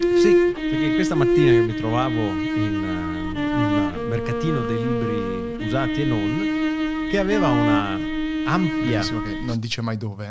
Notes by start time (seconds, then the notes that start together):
0.00 F4
0.56 D#4
1.13 F4
1.68 D#4
3.35 D4
3.95 A#3
5.59 D#4
7.29 D4
7.83 D#4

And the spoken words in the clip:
Sì, perché questa mattina io mi trovavo in eh, un mercatino dei libri usati e non, che aveva una ampia... Bellissimo che non dice mai dove.